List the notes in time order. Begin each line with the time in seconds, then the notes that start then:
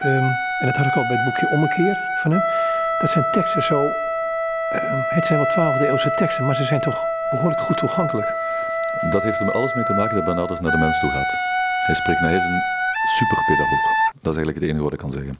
0.00 F#5
2.31 E5
10.65 F#5
12.94 A5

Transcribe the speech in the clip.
Um, en dat had ik al bij het boekje Ommekeer van hem... dat zijn teksten zo... Um, het zijn wel 12e eeuwse teksten, maar ze zijn toch behoorlijk goed toegankelijk. Dat heeft er alles mee te maken dat Bernardus naar de mens toe gaat. Hij spreekt, nou, hij is een superpedagoog. Dat is eigenlijk het enige wat ik kan zeggen.